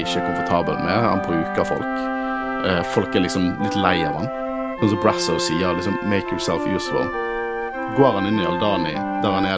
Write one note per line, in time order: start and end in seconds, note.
0.00 0.60 F3
0.00 0.62 C4
0.00 0.58 A4
0.00 0.60 F5
0.58 1.77 G3
0.58 4.44 G4
0.58 1.78 D5
0.64 1.79 B3
1.77 2.36 C4
1.77 3.57 C4
1.77 3.56 E5
2.39 3.56 C3
3.56 4.15 B3
3.56 4.18 D4
3.56 4.16 G5
4.16 4.76 C4
4.16 4.75 E5
4.44 6.52 C5
4.76 5.95 F3
4.76 7.74 F4
4.76 7.12 A5
5.95 6.24 F4
6.24 6.53 E4
6.53 6.83 D4
6.53 7.72 D5
6.84 7.12 C4
7.12 7.71 A#3
7.12 8.30 G5
7.72 8.32 C4
7.72 8.33 E4
7.72 9.20 C5
8.31 8.91 F3
8.31 8.62 F4
8.31 8.90 A5
8.62 8.91 E4
8.91 9.50 G3
8.91 9.50 D4
8.91 9.50 G5
9.22 9.50 B4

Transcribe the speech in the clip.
ikke er komfortable med. Han bruker folk. Eh, folk er liksom litt lei av han. Sånn som Brasso sier, liksom 'make yourself useful'. Går han inn i Aldani, der han er